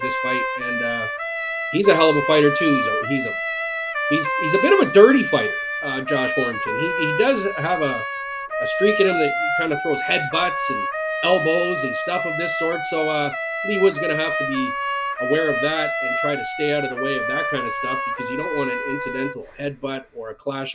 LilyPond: \new Staff \with { instrumentName = "trumpet" } { \time 4/4 \tempo 4 = 99 c''4 d''4 e''4 c''4 | d''4 e''4. d''8 c''4 | d''2 dis''8. cis''16 b'4 | cis''2 dis''4 f''4 |
fis''4 cis''4 dis''2 | e''4 fis''4 e''4 dis''4 | cis''4 dis''4 e''4 fis''4 | d''4 cis''4 b'2 | }